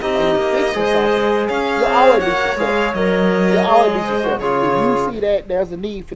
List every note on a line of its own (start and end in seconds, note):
0.00 0.35 C4
0.00 0.74 D#4
0.00 0.74 G4
0.00 1.46 D#5
0.35 0.72 A#3
0.74 1.48 G#3
0.74 2.20 G#4
0.74 1.48 C5
1.49 1.83 C#4
1.49 4.04 C#5
1.49 2.20 F5
1.83 2.20 C4
2.20 2.56 A#3
2.20 2.57 F#4
2.20 2.56 F#5
2.56 2.93 G#3
2.56 2.94 G#4
2.56 2.94 F5
2.93 3.66 F#3
2.93 3.67 A#4
2.93 4.39 D#5
3.66 4.39 G#3
3.66 4.22 G#4
4.04 4.39 C5
4.22 4.41 F#4
4.39 5.13 C#3
4.39 5.14 F4
4.39 5.12 G#4
4.39 5.12 C#5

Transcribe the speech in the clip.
and you fixing something, you'll always be successful. Right. You'll always be successful. If you see that there's a need for